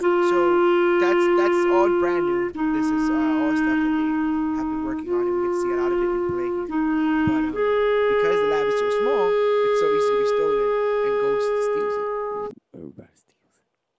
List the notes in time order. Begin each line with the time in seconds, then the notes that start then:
0.00 F4
2.54 D#4
5.03 F4
6.68 D#4
7.52 G#4